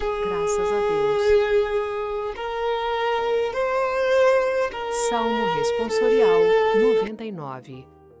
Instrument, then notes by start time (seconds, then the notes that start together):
violin
0.00 G#4
2.35 A#4
3.53 C5
4.72 A#4
5.88 A4